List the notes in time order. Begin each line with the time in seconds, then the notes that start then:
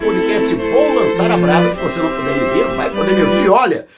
0.00 A3 C4 E4 A4
0.56 E4 A4 C5
1.13 F3 F4
1.44 B4 D5
1.72 C4 G4 C5 E5
2.91 G3 B4 D5
3.20 F4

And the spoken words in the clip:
podcast Vou Lançar a Braba. Se você não puder me ver, vai poder me ouvir. E olha,